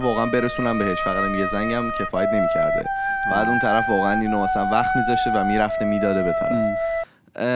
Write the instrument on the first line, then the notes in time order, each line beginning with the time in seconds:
flute
0.00 D#5
2.12 E5
2.83 G5
4.23 F#5
5.66 E5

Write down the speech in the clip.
واقعا برسونن بهش. فقط یه زنگم کفایت نمی‌کرده. بعد اون طرف واقعا اینو مثلا وقت میذاشته و می‌رفته می‌داده به طرف.